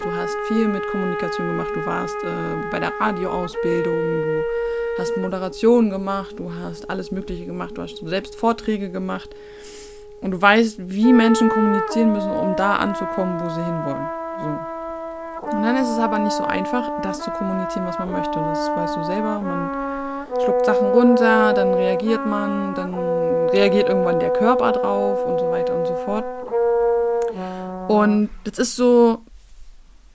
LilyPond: \new Staff \with { instrumentName = "trombone" } { \time 4/4 \tempo 4 = 68 gis'1 | ais'2 gis'2~ | gis'1~ | gis'8 a'4 dis'4 e'4.~ |
e'4. d'2 e'8~ | e'8 d'4. cis'4 b4~ | b4 cis'4 b2~ | b2 ais4 fis4 | }